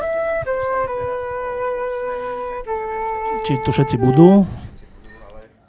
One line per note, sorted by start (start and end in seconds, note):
0.00 0.44 E5
0.45 0.87 C5
0.87 2.63 B4
2.66 3.97 A4
3.97 4.41 G4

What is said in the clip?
keď nám to poslali teraz o 8, tak neviem, že či Či tu všetci budú. všetci budú, ale